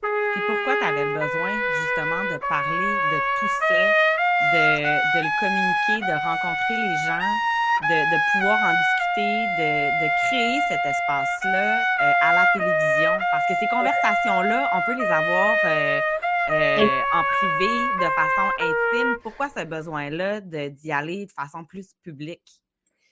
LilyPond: \new Staff \with { instrumentName = "trumpet" } { \time 4/4 \tempo 4 = 100 gis'2 b'2 | cis''2 dis''4 f''4 | fis''8. gis''4~ gis''16 fis''2 | ais''4 gis''4 fis''4 f''4~ |
f''2. fis''4 | f''4 dis''4 f''2~ | f''4 dis''2 f''8 dis''8 | cis''2 c''4 ais'4 | }